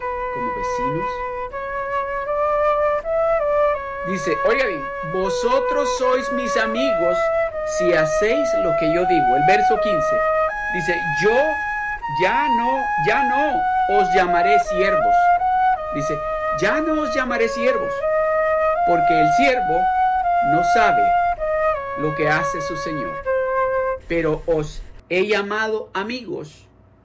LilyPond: \new Staff \with { instrumentName = "flute" } { \time 4/4 \tempo 4 = 80 b'2 cis''4 d''4 | e''8 d''8 cis''2 b'4 | cis''4 e''4 dis''4 e''4 | fis''4 dis''4 gis''2 |
ais''4 gis''4 fis''4 f''8 dis''8 | f''8 fis''8 dis''2 cis''4 | dis''4 f''4 fis''4 f''4~ | f''8 dis''8 cis''2 c''4 | }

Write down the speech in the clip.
como vecinos. Dice, oiga bien, vosotros sois mis amigos si hacéis lo que yo digo. El verso 15 dice, yo ya no, ya no os llamaré siervos. Dice, ya no os llamaré siervos, porque el siervo no sabe lo que hace su Señor. Pero os he llamado amigos,